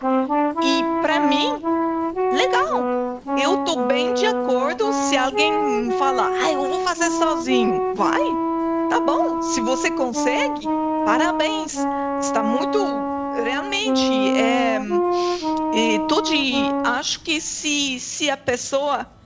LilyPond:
\new Staff \with { instrumentName = "saxophone" } { \time 4/4 \tempo 4 = 113 c'8 d'8 e'4 d'4 e'4 | fis'4 b4 cis'4 b4~ | b4 cis'4 gis'4 fis'4~ | fis'4 e'4 fis'4 e'4~ |
e'2. d'4 | dis'2 cis'2~ | cis'2 c'2 | f'4 dis'2 cis'4 | }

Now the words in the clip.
E para mim, legal. Eu tô bem de acordo se alguém falar, ah, eu vou fazer sozinho. Vai, Tá bom, se você consegue, parabéns. Está muito. Realmente, é, e tudo, acho que se, se a pessoa